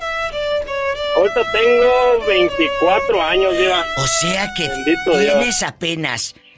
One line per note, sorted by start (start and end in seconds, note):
0.00 0.31 E5
0.32 0.63 D5
0.67 0.95 C#5
0.95 1.24 D5
1.24 2.17 E5
2.20 2.48 D5
2.48 3.11 C#5
3.14 3.73 D#5
3.73 4.36 E5
4.38 5.62 F#5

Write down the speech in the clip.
Ahorita tengo 24 años, Diva. O sea que Bendito tienes apenas